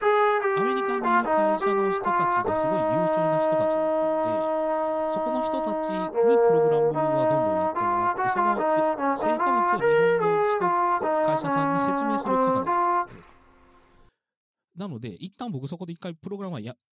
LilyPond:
\new Staff \with { instrumentName = "trombone" } { \time 4/4 \tempo 4 = 147 gis'4 g'4. f'8 dis'4 | g'4 f'4 dis'2~ | dis'1~ | dis'2. ais4~ |
ais4 dis'2 f'4 | fis'8 f'8 dis'4 cis'8 dis'8 f'4 | ais'4 gis'4 f'4 dis'4 | cis'2 c'4 f'4 | }